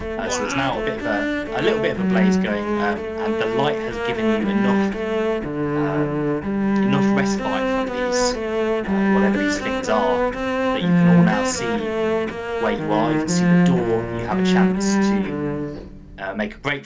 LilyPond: \new Staff \with { instrumentName = "cello" } { \time 4/4 \tempo 4 = 122 a8 b8 cis'8 a8 d'4 a4 | fis4 gis4 a2 | ais8 a8 g4 a4 d4~ | d4 g2 c'4 |
b4 a4 g4 d'8 c'8 | b4 c'4 f4 c'8 ais8 | a4 ais4 dis4 f4 | ais,4 fis4 g4 d4 | }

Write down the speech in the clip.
Uh, So there's now a bit of a a little bit of a blaze going, um, and the light has given you enough um, enough respite from these uh, whatever these things are that you can all now see where you are. You can see the door. You have a chance to uh, make a break